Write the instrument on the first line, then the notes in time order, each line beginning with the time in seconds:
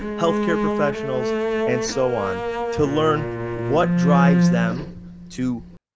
cello
0.00 G#3
0.94 A3
1.90 A#3
2.84 A#2
3.82 F3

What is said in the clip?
healthcare professionals, and so on to learn what drives them to